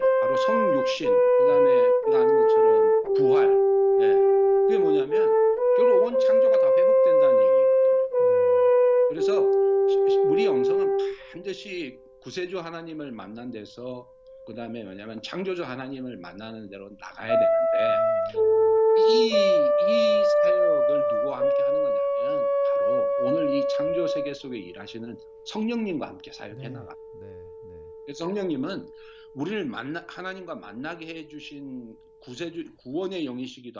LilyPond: \new Staff \with { instrumentName = "horn" } { \time 4/4 \tempo 4 = 59 c''4 b'4 a'4 g'4~ | g'4 a'8 b'8 c''2 | b'4 g'2 c''4~ | c''1~ |
c''4 e''4 a'4 d''4~ | d''4 cis''2. | a'1~ | a'1 | }